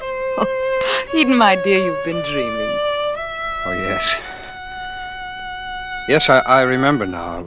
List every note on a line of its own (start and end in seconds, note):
0.00 1.05 C5
1.07 2.11 C#5
2.11 3.15 D5
3.15 4.21 E5
4.22 7.37 F#5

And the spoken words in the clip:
Oh, Eden, my dear, you've been dreaming. Oh, yes. Yes, I, I remember now. It